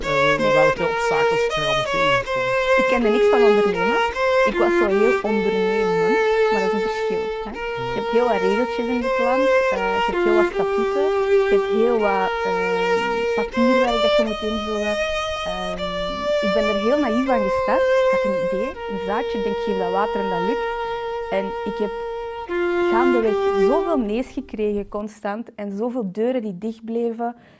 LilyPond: \new Staff \with { instrumentName = "violin" } { \time 4/4 \tempo 4 = 80 cis''8 c''8 ais'4 dis''8 cis''8 c''4 | gis'4 ais'8 c''8 f'8 g'8 a'4~ | a'2 ais'2 | c''4 ais'8 f'8 g'2 |
ais'2 c''8 d''8 dis''4~ | dis''4 d''2 c''4~ | c''4 ais'2.~ | ais'2 f'4 g'4 | }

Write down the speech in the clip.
Uh, Welke obstakels heb je daar allemaal tegengekomen? Ik kende niks van ondernemen. Ik was wel heel ondernemend, maar dat is een verschil. Hè? Je hebt heel wat regeltjes in dit land, uh, je hebt heel wat statuten, je hebt heel wat uh, papierwerk dat je moet invullen. Ehm, ik ben er heel naïef aan gestart. Ik had een idee, een zaadje. Ik denk, geef dat water en dat lukt. En ik heb gaandeweg zoveel nees gekregen constant en zoveel deuren die dicht bleven.